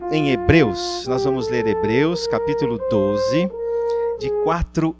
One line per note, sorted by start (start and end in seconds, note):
0.00 1.04 F4
1.04 1.39 G4
1.39 2.09 A4
2.10 2.78 A#4
2.78 3.48 C5
3.49 4.18 A#4
4.18 4.52 G#4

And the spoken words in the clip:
em Hebreus. Nós vamos ler Hebreus, capítulo 12, de 4